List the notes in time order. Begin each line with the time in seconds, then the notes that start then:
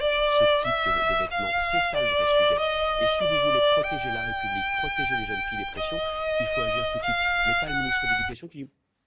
0.00 D5
0.64 E5
1.31 F5
1.94 D5
2.58 D#5
3.20 D5
3.83 G5
5.76 D#5
7.02 F5
7.66 F#5